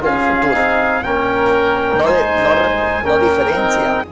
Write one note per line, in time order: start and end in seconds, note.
0.00 0.53 C#4
0.00 0.50 F4
0.00 1.04 G#4
0.00 1.03 F5
0.53 1.04 C4
0.53 1.02 D#4
1.03 2.03 A#3
1.03 2.02 C#4
1.03 2.04 A#4
1.03 2.03 G5
2.02 3.03 G#3
2.02 3.02 D#4
2.02 3.04 C5
2.02 3.05 G#5
3.03 3.53 A#3
3.03 3.54 C#4
3.03 4.04 A#4
3.03 4.04 G5
3.54 4.04 C4
3.54 4.04 D#4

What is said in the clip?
del futuro. No, de, no, no diferencia